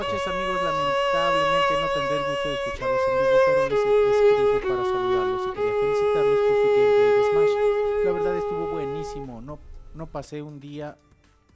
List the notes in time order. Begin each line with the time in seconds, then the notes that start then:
0.00 C#5
2.80 C5
3.69 G#4
4.63 F#4
5.55 G#4